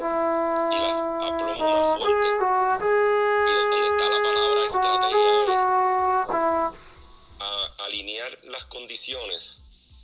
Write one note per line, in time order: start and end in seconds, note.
0.00 1.59 E4
1.59 1.99 D#4
2.04 2.39 G#4
2.39 2.79 F#4
2.80 4.70 G#4
4.73 5.12 F#4
5.12 5.47 G#4
5.47 6.27 F#4
6.31 6.71 E4